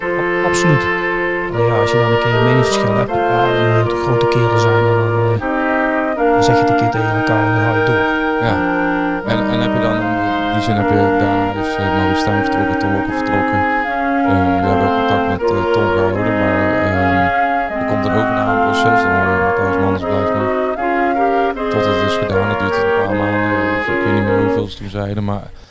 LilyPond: <<
  \new Staff \with { instrumentName = "flute" } { \time 4/4 \tempo 4 = 78 c''2 d''4 dis''4 | f''8 dis''8 d''2 dis''4 | f''4 g''2. | dis''4 f''2 g''4~ |
g''4 gis''4 f''2 | cis''4 dis''4 f''4 dis''4 | f''4 cis''4 dis''4 f''4 | dis''4 cis''4 c''4 ais'8 c''16 cis''16 | }
  \new Staff \with { instrumentName = "oboe" } { \time 4/4 a'2 ais'2 | c''4 ais'2 g'4 | ais'1~ | ais'4 c''4 ais'2~ |
ais'4 gis'4. ais'8 c''4 | ais'4 gis'2~ gis'8 fis'8 | f'2 dis'4 gis'8 ais'8 | c''4 f'8 g'8 gis'2 | }
  \new Staff \with { instrumentName = "clarinet" } { \time 4/4 f'2. g'4 | f'2. dis'4 | d'4 dis'2 d'4 | dis'2 d'4 dis'4~ |
dis'2 cis'4 c'4 | f'4 dis'4 cis'4 c'4~ | c'4 ais8 cis'8 gis'8 fis'8 f'8 g'8 | gis'4 ais'4 dis'4 f'8 cis'8 | }
  \new Staff \with { instrumentName = "bassoon" } { \time 4/4 f2 ais4 a8 g8 | a4 ais2 c'4 | ais4 dis'4 dis4 f4 | g4 gis4 ais4 dis'4 |
cis'4 c'4 cis'4 a4 | ais4 c'4 cis'4 gis4 | a4 ais4 c'4 cis'4 | c'4 ais4 gis4 cis'8 ais8 | }
>>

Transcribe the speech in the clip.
Ab- absoluut. Alleen ja, als je dan een keer een meningsverschil hebt, ja, dan moet je toch grote kerel zijn. En dan, eh, dan zeg je het een keer tegen elkaar en dan ga je door. ja. En, en heb je dan, in eh, die zin heb je, daarna is eh Maurice Stijn vertrokken, Ton Lokker vertrokken. Ehm, jij hebt wel contact met Ton gehouden, maar ehm, er komt een overnameproces. Dan hoor je Matthijs Manders blijft nog. Totdat het is gedaan, dat duurt het een paar maanden. Hoeveel, ik weet niet meer hoeveel ze toen zeiden, maar